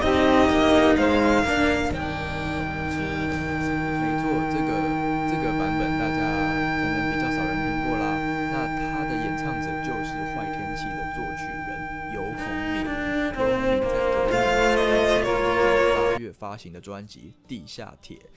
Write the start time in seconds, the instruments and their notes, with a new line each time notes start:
0.00 cello C4 D#4, saxophone G4, violin D#5
0.48 cello A#3
0.96 cello G#3, saxophone C5, violin F5
1.43 cello A#3 D4, saxophone A#4
1.91 cello D#3 D#4, violin G5
12.38 cello D#4
12.86 cello D4
13.34 cello C4, saxophone C5
13.82 cello A#3
14.29 cello A3 F4, violin F5
14.75 violin D#5
15.23 cello A#3, saxophone A#4, violin C#5